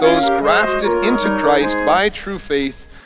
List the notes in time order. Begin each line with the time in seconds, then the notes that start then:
0.00 C#4 F4 G#4 F5
0.21 G4 A#4
0.41 G#3 G#4 C5 D#5
0.63 F#4
0.81 A#3 F4 A#4 C#5
1.01 G#3
1.18 G3 D#4
1.40 D#3
1.59 G#3 G#4 C5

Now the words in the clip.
those grafted into Christ by true faith